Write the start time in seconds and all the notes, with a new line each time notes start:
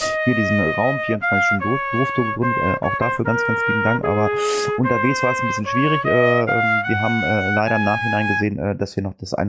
0.00 D#5
1.20 F5
1.59 C#5
2.42 C5
2.82 C#5
3.00 C5
3.24 A#4
4.02 G#4
4.83 C5
5.64 C#5
6.04 D#5
6.46 F5
6.83 F#5
7.64 G#5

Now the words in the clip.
hier diesen Raum 24 Stunden Do Doofto gegründet. Äh, auch dafür ganz, ganz lieben Dank. Aber unterwegs war es ein bisschen schwierig. Äh, ähm, wir haben äh, leider im Nachhinein gesehen, äh, dass wir noch das ein